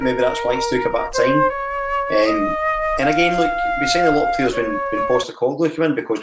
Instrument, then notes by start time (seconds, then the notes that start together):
flute
0.00 A#4
1.13 C5
1.49 C#5
2.24 D#5
3.00 F5
4.51 C#5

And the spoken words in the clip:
Maybe that's why it's took a bit of time. Um, and again, look, we signed a lot of players when when Postecoglou came in because